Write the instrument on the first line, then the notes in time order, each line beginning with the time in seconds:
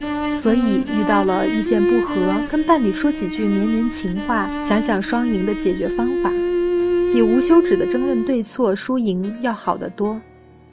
viola
0.00 D4
0.43 C4
0.87 D4
1.27 D#4
1.65 F4
2.06 D4
2.51 D#4
4.15 D4
5.01 D#4
5.84 F4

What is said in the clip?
所以遇到了意见不合，跟伴侣说几句绵绵情话，想想双赢的解决方法，比无休止的争论对错输赢要好得多。